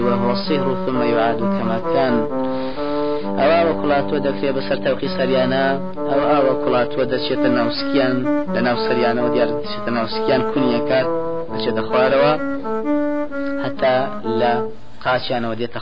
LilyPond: \new Staff \with { instrumentName = "bassoon" } { \time 4/4 \tempo 4 = 131 g4 fis4 d4 g8 fis8 | e8 d8 c4 d4 g,4~ | g,2. fis4~ | fis4 d2. |
d'4 cis'4 d'8 fis8 a4 | d4 gis4 a4 d4 | e4 a,4 a8 b8 cis'8 a8 | d'4 cis'4 gis4 a4 | }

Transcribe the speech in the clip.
وهو الصهر ثم يعاد كما كان. ئەو ئاوە کوڵاتوە دەکرێت بەسەر تەوقی سەریانە ئەو ئاوە کوڵاتوە دەچێتە ناوسکیان لە ناو سەریانەوە دیار دەچێتە ناوسکیان کونیەکات ئەچێتە خوارەوە هەتا لە قاچیانەوە دێتە